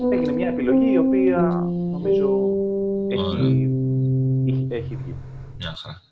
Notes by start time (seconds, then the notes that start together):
0.00 B3
0.67 C4
1.35 F3
2.03 G3
3.38 C3